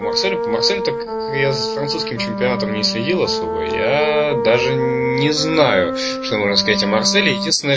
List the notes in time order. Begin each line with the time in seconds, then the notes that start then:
0.00 A#3
1.05 A3
2.15 G3
3.21 A3
4.27 A#3
5.34 C4
6.44 G3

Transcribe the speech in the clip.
Марселю, по Марселю, так я с французским чемпионатом не следил особо. Я даже не знаю, что можно сказать о Марселе. Единственное,